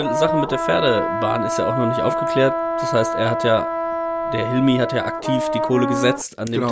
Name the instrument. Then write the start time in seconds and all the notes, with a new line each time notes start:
trombone
0.00 D#4
0.50 E4
5.23 D#4
5.71 C#4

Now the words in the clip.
äh, Sache mit der Pferdebahn ist ja auch noch nicht aufgeklärt. Das heißt, er hat ja, der Hilmi hat ja aktiv die Kohle gesetzt an dem Genau.